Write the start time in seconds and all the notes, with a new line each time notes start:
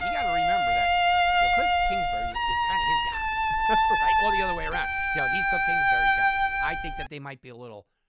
0.00 F5
2.34 A#5
3.13 A5
4.71 G5